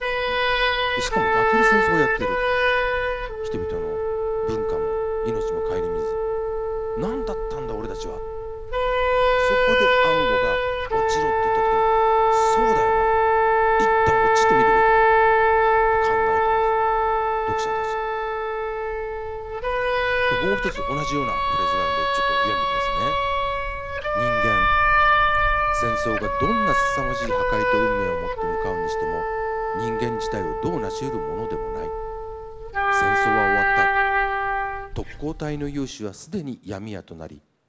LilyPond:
\new Staff \with { instrumentName = "oboe" } { \time 4/4 \tempo 4 = 55 b'4 a'4 b'4 a'4~ | a'1 | b'2 a'2~ | a'1~ |
a'2 b'4 cis''4~ | cis''2 d''2 | cis''4 b'4 a'2~ | a'2 g'2 | }